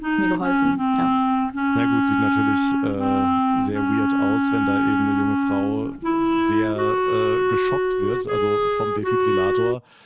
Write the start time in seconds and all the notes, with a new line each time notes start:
0.00 D#4
0.39 C#4
0.76 C4
1.53 C#4
2.97 C4
3.71 C#4
6.02 E4
6.74 F#4
8.25 G#4
9.02 F#4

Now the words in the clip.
mir geholfen. Ja. Na gut, sieht natürlich äh, sehr weird aus, wenn da eben eine junge Frau sehr äh, geschockt wird, also vom Defibrillator